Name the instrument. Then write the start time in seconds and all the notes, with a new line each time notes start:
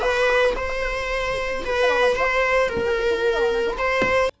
viola
0.00 B4
0.56 C5
1.65 B4
2.15 C5
2.68 A#4
3.77 C5